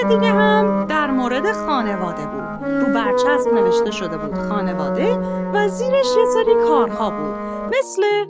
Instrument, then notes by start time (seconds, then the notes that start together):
bassoon
0.00 G3
0.87 G#3
2.59 C#4
3.02 B3
3.43 A#3
3.86 G#3
4.30 F#3
6.00 B3
6.44 A#3
6.86 G#3